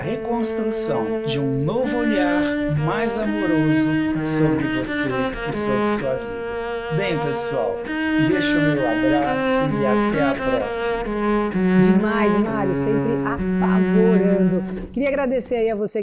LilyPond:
\new Staff \with { instrumentName = "cello" } { \time 4/4 \tempo 4 = 130 a1 | d'2 ais4 dis'4~ | dis'4 dis4 dis'8 d'8 c'8 ais8 | gis4 ais2.~ |
ais4 dis'4 d'4 dis'4 | c'4 gis4 cis'8 c'8 ais4 | gis4 fis4 gis4 cis4~ | cis4 fis2. | }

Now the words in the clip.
reconstrução de um novo olhar mais amoroso sobre você e sobre sua vida. Bem, pessoal, deixo o meu abraço e até a próxima. Demais, Mário, sempre apavorando. Queria agradecer aí a você